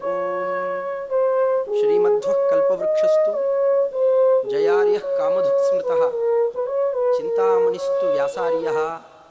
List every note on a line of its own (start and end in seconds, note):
0.00 1.09 C#5
1.09 1.65 C5
1.67 2.21 G#4
2.21 2.76 C#5
2.78 3.33 D#5
3.33 3.89 C#5
3.91 4.44 C5
4.44 4.99 G#4
5.01 5.83 C#5
5.83 6.11 B4
6.11 6.52 A#4
6.54 6.66 B4
6.66 6.93 C#5
6.93 7.20 B4
7.20 7.75 A#4
7.75 8.31 C#5
8.33 8.61 B4
8.61 8.89 A#4